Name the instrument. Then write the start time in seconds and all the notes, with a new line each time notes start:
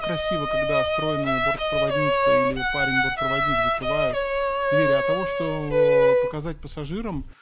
violin
0.00 D#5
1.25 E5
1.58 D#5
1.89 C#5
2.56 F#5
3.16 E5
3.82 D#5
4.13 C#5
5.70 B4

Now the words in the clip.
красиво, когда стройные борт бортпроводница или парень-бортпроводник закрывают двери, а того, что показать пассажирам,